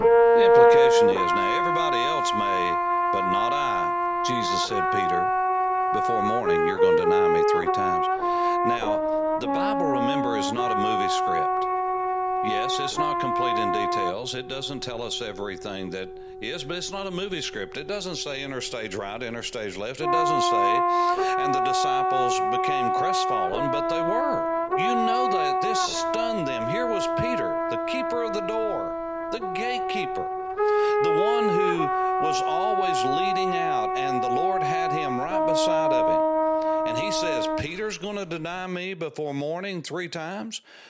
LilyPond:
\new Staff \with { instrumentName = "trombone" } { \time 4/4 \tempo 4 = 51 ais4 f'2. | fis'4. gis'16 ais'16 gis'8 fis'8 f'8 dis'8 | cis'4 fis'2 f'4 | fis'1~ |
fis'4 f'4 fis'2 | e'4 fis'4 e'2~ | e'4 fis'4 gis'4 fis'4~ | fis'2 dis'2 | }